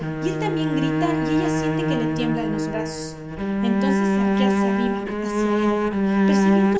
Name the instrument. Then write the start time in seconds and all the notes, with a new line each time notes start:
cello
0.00 D#3
3.37 G3
5.09 G#3
5.92 G3